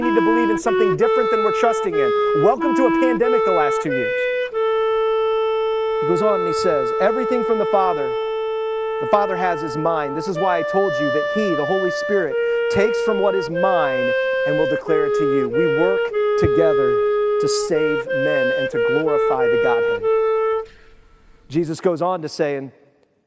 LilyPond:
\new Staff \with { instrumentName = "clarinet" } { \time 4/4 \tempo 4 = 93 e'4 fis'8 a'4. gis'4 | e'4 a'4 b'4 a'4~ | a'1~ | a'1 |
d''2. ais'4~ | ais'4 c''2 gis'4 | ais'4 gis'2~ gis'8 ais'8 | c''4 ais'8 a'8 ais'4 a'4 | }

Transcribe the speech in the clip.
need to believe in something different than we're trusting in. Welcome to a pandemic the last two years. He goes on and he says, Everything from the Father, the Father has is mine. This is why I told you that He, the Holy Spirit, takes from what is mine and will declare it to you. We work together to save men and to glorify the Godhead. Jesus goes on to say in